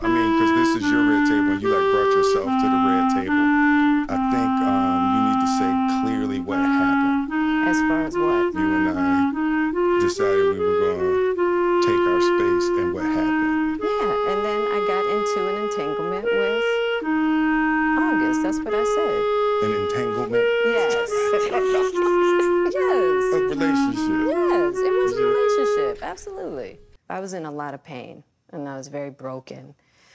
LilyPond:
\new Staff \with { instrumentName = "clarinet" } { \time 4/4 \tempo 4 = 74 e'4 d'4 g'4 c'4 | d'4 c'2. | cis'4 dis'4 f'8 dis'8 cis'8 dis'8 | f'8 g'8 gis'8 fis'8 f'2 |
dis'4 gis'2. | ais'4 dis'2 gis'4~ | gis'4 ais'4 gis'8 fis'8 f'4 | fis'4 cis'8 dis'8 f'8 fis'8 gis'4 | }